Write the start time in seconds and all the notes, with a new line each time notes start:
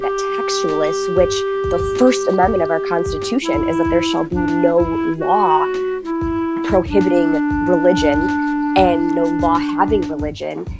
0.00 G4
3.41 E4
4.32 D4
4.73 E4
5.17 F#4
6.02 E4
6.86 D4